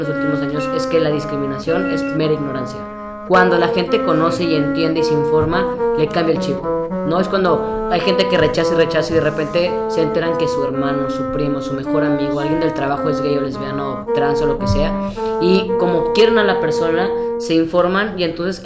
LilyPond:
\new Staff \with { instrumentName = "bassoon" } { \time 4/4 \tempo 4 = 109 cis'4 c'4 gis4 cis'4 | gis2 ais4 c'4 | cis'4 ais4 b8 ais8 gis8 fis8 | e8 fis8 gis8 a4 b4 e8~ |
e8 gis4 a4 b4 c'8~ | c'4. d'4 dis'4 c'8~ | c'8 gis4 ais4 g4 a8~ | a8 ais2.~ ais8 | }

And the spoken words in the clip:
los últimos años es que la discriminación es mera ignorancia. Cuando la gente conoce y entiende y se informa, le cambia el chip. No es cuando hay gente que rechaza y rechaza y de repente se enteran que su hermano, su primo, su mejor amigo, alguien del trabajo es gay o lesbiano o trans o lo que sea. Y como quieren a la persona, se informan y entonces